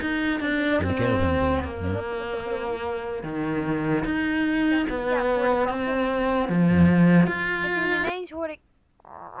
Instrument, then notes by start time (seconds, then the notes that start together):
cello
0.00 D#4
0.40 D4
0.83 C4
1.64 A#3
3.23 D#3
4.05 D#4
4.89 B3
5.68 C4
6.48 F3
7.26 F4